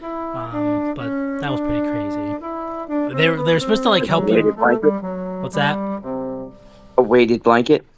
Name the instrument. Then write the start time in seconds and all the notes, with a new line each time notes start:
bassoon
0.00 E4
0.51 D4
0.96 C#4
1.45 D4
2.40 E4
2.88 D4
3.11 C4
3.34 B3
3.58 C4
4.07 F#3
4.33 G#3
4.55 A3
4.81 G3
5.01 F#3
5.52 G3
6.01 C3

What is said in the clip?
um, but that was pretty crazy. They were they were supposed to like help you. blanket. What's that? A weighted blanket.